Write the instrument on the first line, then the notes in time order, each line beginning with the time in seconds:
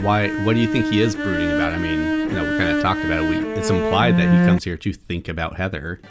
cello
0.00 D#4
1.15 D4
1.70 D#4
2.32 D4
2.86 D#4
3.42 A3
4.00 F3